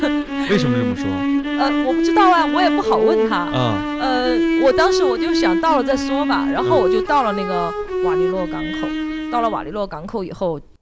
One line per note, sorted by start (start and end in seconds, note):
0.00 0.23 D4
0.28 0.48 C#4
0.48 0.94 B3
0.96 1.43 C#4
1.43 1.87 D4
1.87 2.34 E4
2.35 2.82 D4
2.82 3.29 A3
3.29 4.23 D4
4.24 4.68 E4
4.68 5.15 F#4
5.16 5.63 E4
5.65 6.56 C#4
6.56 7.03 F#4
7.05 7.87 G#4
7.88 8.34 F#4
8.34 9.75 D#4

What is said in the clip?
为什么这么说呃，我不知道啊，我也不好问他，嗯？呃，我当时我就想到了再说吧，然后嗯我就到了那个瓦利洛港口。到了瓦利洛港口以后，